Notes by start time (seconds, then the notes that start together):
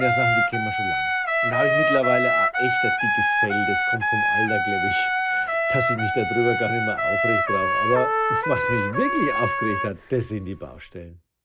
0.00 F5
0.52 F#5
1.26 E5
1.51 D#5
2.02 E5
2.53 F#5
2.98 G#5
3.49 F#5
4.00 G#5
4.47 F#5
5.47 E5
5.98 F#5
6.97 E5
7.47 C#5
7.95 A4
8.42 B4
8.93 C#5